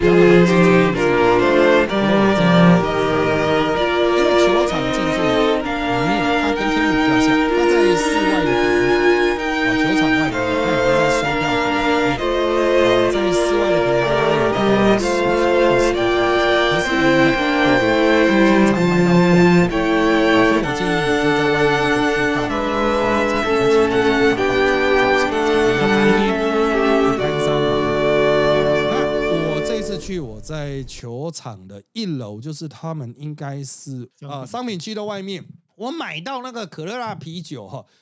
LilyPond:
<<
  \new Staff \with { instrumentName = "violin" } { \time 4/4 \tempo 4 = 64 c''4 ais'8 c''8 d''4 dis''4 | d''4 dis''4 f''4 g''4 | ais''4 gis''4 g''4 f''4~ | f''4 dis''4 d''4. dis''8 |
f''4 g''2. | a''4 g''4 fis''2 | e''4. fis''8 g''4 fis''4 | e''4 d''2. | }
  \new Staff \with { instrumentName = "violin" } { \time 4/4 gis'8 g'8 f'4 ais'2~ | ais'4. a'8 ais'2~ | ais'2. c''4 | ais'4 c''4 ais'2 |
c''4 d''4 c''2~ | c''4 cis''4 a'2 | b'4 a'4 g'4 a'4~ | a'8 g'8 fis'2. | }
  \new Staff \with { instrumentName = "viola" } { \time 4/4 f'8 dis'8 d'4 g'2 | f'4 dis'4 d'4 dis'4 | f'8 dis'8 f'4 dis'2 | d'4 f'2 g'4 |
f'2 e'8 d'8 e'4 | f'4 e'4 d'2~ | d'4 cis'4 d'2 | cis'4 a2. | }
  \new Staff \with { instrumentName = "cello" } { \time 4/4 f4 ais8 a8 g8 f8 dis4 | ais4 c'4 ais4 dis'4 | d'2 dis'4 a4 | ais4 a4 ais4 a8 g8 |
a4 ais4 c'8 ais8 a8 g8 | f4 a4 d'2 | gis4 a4 b4 a8 g8 | a4 d2. | }
>>